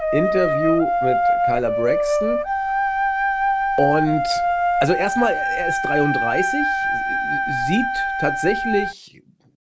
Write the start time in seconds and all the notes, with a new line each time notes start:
0.00 D#5
0.79 F5
1.63 D5
2.43 G5
4.05 F5
4.86 G5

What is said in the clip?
Interview mit Kyla Braxton und also erstmal, er ist 33, sieht tatsächlich